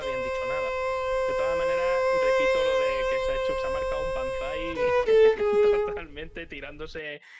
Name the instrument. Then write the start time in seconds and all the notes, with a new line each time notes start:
violin
0.00 C5
4.75 B4
5.06 A4
5.38 G#4